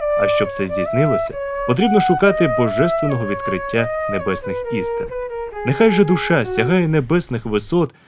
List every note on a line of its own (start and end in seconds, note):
0.00 0.44 D5
0.44 0.66 C#5
0.68 0.85 D5
0.85 1.29 E5
1.31 1.75 C#5
1.77 2.21 F#5
2.21 2.65 D#5
2.65 3.09 E5
3.09 3.75 C#5
3.75 4.19 D#5
4.19 4.41 C#5
4.42 4.64 B4
4.64 5.08 A#4
5.09 5.28 B4
5.28 5.50 A#4
5.51 6.39 G#4
6.40 6.84 F#4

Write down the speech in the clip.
а щоб це здійснилося, потрібно шукати божественного відкриття небесних істин. Нехай же душа сягає небесних висот,